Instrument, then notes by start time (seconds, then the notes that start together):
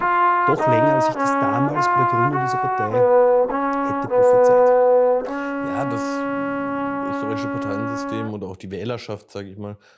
trombone
0.00 F4
0.58 D#4
1.15 C#4
1.74 F4
2.32 F#4
2.90 B3
3.50 C#4
4.09 B3
5.25 C#4